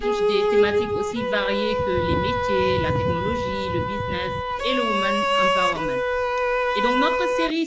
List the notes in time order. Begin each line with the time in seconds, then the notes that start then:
0.01 G#4
1.15 B4
4.59 C#5
5.76 B4